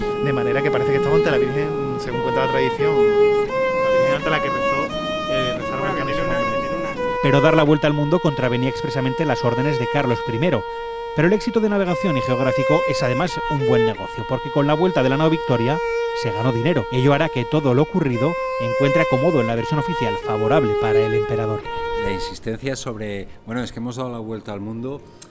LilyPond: \new Staff \with { instrumentName = "violin" } { \time 4/4 \tempo 4 = 86 gis'2. ais'4 | gis'4 c''4 cis''4 dis''4 | cis''2 b'4 ais'4~ | ais'1~ |
ais'4 c''2 ais'8 a'8 | ais'1~ | ais'2 c''2 | ais'4 gis'2 ais'4 | }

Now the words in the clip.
De manera que parece que estamos ante la Virgen, según cuenta la tradición, la Virgen ante la que rezó eh, rezaron el Pero dar la vuelta al mundo contravenía expresamente las órdenes de Carlos I Pero el éxito de navegación y geográfico es además un buen negocio, porque con la vuelta de la nao Victoria se ganó dinero. Ello hará que todo lo ocurrido encuentre acomodo en la versión oficial favorable para el emperador. La insistencia sobre, bueno, es que hemos dado la vuelta al mundo